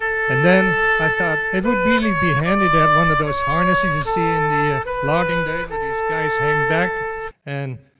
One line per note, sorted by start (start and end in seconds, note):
0.00 1.62 A4
1.63 2.01 B4
2.01 2.41 C#5
2.45 3.25 D5
3.25 4.05 C#5
4.05 4.85 A4
4.85 5.66 B4
5.69 7.31 A4